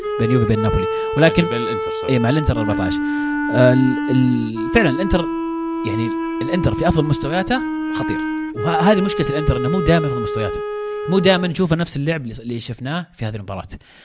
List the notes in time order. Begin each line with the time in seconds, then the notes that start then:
0.00 G#4
0.52 A4
2.51 D4
4.52 E4
7.52 D#4
8.53 G#4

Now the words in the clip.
بين يوفي وبين نابولي. ولكن بين الإنتر sorry اي مع الإنتر 14 آه، ال- ال- فعلا الإنتر يعني الإنتر في أفضل مستوياته خطير. وهذه مشكلة الإنتر إنه مو دائما افضل مستوياته. مو دائما نشوف نفس اللعب اللي- شفناه في هذه المباراة.